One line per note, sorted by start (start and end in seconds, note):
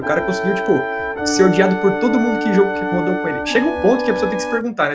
0.00 1.17 C#4
0.00 1.15 E4
0.00 3.48 A4
0.00 1.16 G5
1.16 4.61 D4
1.16 3.48 D4
1.16 3.45 F#5
3.45 4.61 B3
3.45 4.61 B4
3.45 4.60 G#5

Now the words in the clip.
O cara conseguiu, tipo, ser odiado por todo mundo que, jogo, que rodou com ele. Chega um ponto que a pessoa tem que se perguntar, né?